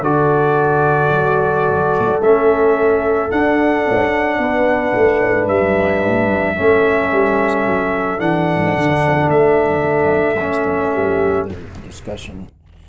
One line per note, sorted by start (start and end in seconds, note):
0.00 1.09 D3
0.00 2.21 F#4
0.00 4.39 A4
0.00 2.21 D5
1.09 2.18 F#3
2.21 3.30 A3
2.21 3.28 C#4
2.21 3.31 E5
3.28 6.55 D4
3.28 3.85 D4
3.28 5.47 F#5
3.86 4.38 C#4
4.38 4.92 B3
4.38 6.55 B4
4.95 5.47 A3
5.47 6.57 G3
5.47 8.20 E5
6.55 7.12 A3
6.55 8.17 C#4
6.55 10.92 A4
7.12 7.66 G3
7.66 8.19 F#3
8.17 8.73 E3
8.17 10.35 D4
8.17 9.29 F#5
8.76 9.29 D3
9.29 11.47 A3
9.29 11.47 E5
10.40 11.49 C#4
10.93 11.48 G4